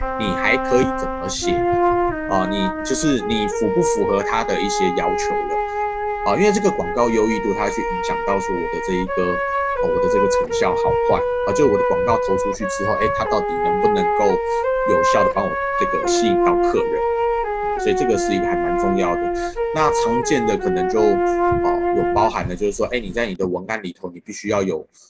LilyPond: \new Staff \with { instrumentName = "flute" } { \time 4/4 \tempo 4 = 86 c'2 f'4 dis'4~ | dis'8 gis'8 ais'4 gis'2~ | gis'2 ais'2~ | ais'4 cis''4 b'4 ais'4 |
b'2 cis''4 gis'4~ | gis'8 ais'8 c''4 cis''4 f'4 | ais'4 gis'8 fis'8 f'2 | ais'4 gis'8 fis'8 f'2 | }